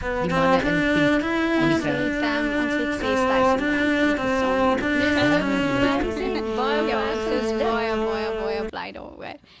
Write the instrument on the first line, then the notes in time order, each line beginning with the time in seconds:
cello
0.01 B3
0.30 C4
0.62 D4
1.21 E4
1.80 D4
3.01 C4
3.58 D4
4.17 C4
4.81 D4
5.40 C#4
6.02 A3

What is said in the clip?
Die manne in pink en die Ons het um, ons het R6000 ingesamel. Dis amazing. Baie Ja, baie ons geluk. baie baie baie bly daaroor.